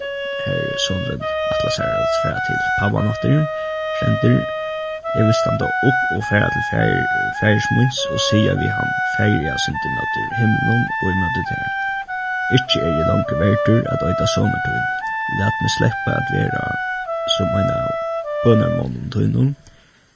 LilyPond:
\new Staff \with { instrumentName = "clarinet" } { \time 4/4 \tempo 4 = 102 cis''2 dis''4 e''4 | fis''4 dis''2.~ | dis''8 e''4 fis''4 gis''4 fis''8~ | fis''8 gis''4 cis''4 fis''4. |
g''8 a''4 g''4 a''4 g''8~ | g''8 fis''4 e''4 d''4 e''8~ | e''8 fis''4 a''4. g''4 | fis''4 e''2 d''4 | }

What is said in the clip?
her sondren atlas her at færa til Pabba natter, kjenter, jeg vil standa opp og færa til færis munns og sia vi han, færi jeg syndi møter himmelen og i møter til. Ikki er jeg langt verdur at øyta sånne tøyen. Læt meg sleppa at vera som en av bønarmånen tøynum,